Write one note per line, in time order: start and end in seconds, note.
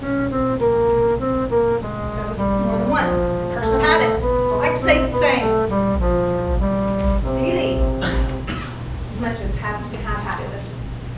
0.00 0.30 C#4
0.30 0.58 C4
0.58 1.18 A#3
1.18 1.48 C4
1.49 1.79 A#3
1.81 2.36 G#3
2.36 2.96 G3
3.00 3.60 F3
3.60 4.20 A3
4.20 4.80 B3
4.80 5.10 C4
5.11 5.38 B3
5.38 5.68 A3
5.69 5.99 G3
5.99 6.59 F3
6.59 7.19 G3
7.22 8.42 C3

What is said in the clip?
That was more than once. Person of habit. I like to say the same. Easy. As much as have, you can have habit with